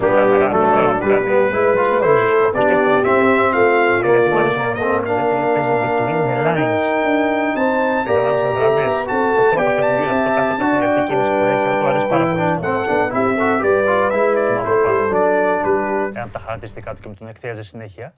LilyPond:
<<
  \new Staff \with { instrumentName = "trumpet" } { \time 4/4 \tempo 4 = 119 g'4 a'4 b'2 | c''4 d''4 e''4 f''4 | d''4. dis''8 f''2~ | f''4 g''2 a''4 |
ais''2 a''4 g''8 a''8~ | a''4. g''2~ g''8~ | g''4 fis''4 e''4 d''4 | e''8 d''8 c''4 d''4 b'4 | }
  \new Staff \with { instrumentName = "horn" } { \time 4/4 d'2~ d'8 g'8 b'4~ | b'8 a'8 g'2 f'4~ | f'4 ais'8 a'8 ais'2~ | ais'2. c''4 |
d''4 e''4 a'4 d''4 | e''4 d''4 b'2~ | b'4 a'4 g'8 a'8 b'4~ | b'4 a'2 g'4 | }
  \new Staff \with { instrumentName = "trombone" } { \time 4/4 b4 a4 g8 b8 e'8 f'8 | e'4 d'4 c'2 | ais8 a8 ais8 c'8 d'2~ | d'4 dis'2. |
g'2 fis'4 g'4~ | g'4 fis'4 d'2 | e'8 d'8 c'8 d'8 e'8 fis'8 g'8 f'8 | e'2 d'2 | }
  \new Staff \with { instrumentName = "tuba" } { \time 4/4 g4 fis4 g4 gis4 | a4 b4 c'4 a4 | ais1~ | ais4 dis'4 d'4 c'4 |
ais4 a8 b8 c'8 a8 b4 | c'4 d'4 g2 | e4 a8 b8 c'4 g4 | gis4 a8 g8 fis4 g4 | }
>>